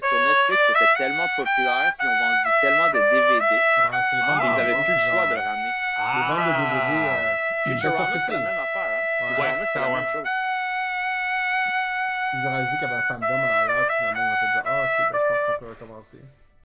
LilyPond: \new Staff \with { instrumentName = "trumpet" } { \time 4/4 \tempo 4 = 123 cis''4 d''8 e''8 fis''4 g''4 | fis''4 e''4 d''4 e''4 | fis''4 e''2 fis''4~ | fis''4 e''2. |
fis''4 e''2.~ | e''4 fis''2.~ | fis''2. e''4 | d''8 e''8 fis''4 e''4 d''4 | }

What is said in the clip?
sur Netflix, c'était tellement populaire puis ils ont vendu tellement de DVD Ouais, c'est les Ah, de n'avaient plus le genre, choix de le ramener. Les ventes de DVD. euh, parce Futurama, que, c'est la même affaire, hein? Ouais. Futurama, Ouais, c'est la ouais. même chose. Ils ont réalisé qu'il y avait un fandom en arrière, puis finalement, ils ont fait genre, ah, ok, ben, je pense qu'on peut recommencer.